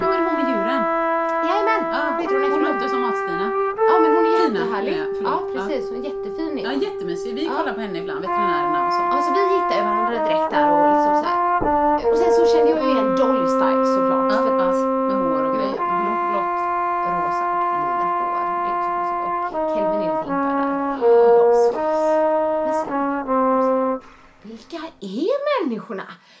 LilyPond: \new Staff \with { instrumentName = "trombone" } { \time 4/4 \tempo 4 = 80 e'2. g'4~ | g'4 a'4 g'2~ | g'2. f'4~ | f'4. dis'8 d'4 f'8 d'8 |
ais4 c'2.~ | c'4 f'2.~ | f'2 dis'4 cis'4 | ais4 dis'4. cis'8 c'4 | }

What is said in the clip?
Jo, är det hon med djuren? Jajamän, Ja. du hon Hon efternamn? låter som Mat-Stina. Ja men hon är Tina, jättehärlig. ja, ja precis, hon är jättefin. Ja, hon. jättemysig. Vi kollar på henne ibland, veterinärerna och så. Ja, så vi hittade varandra direkt där och liksom så här. Och sen så kände jag ju igen Dolly Style såklart. Ja, för ja, med hår och grejer. blå, blått, rosa och lila hår. Det är inte så konstigt. Och Kelvin är lite impad där av dem. Men sen var det så här. Vilka är människorna?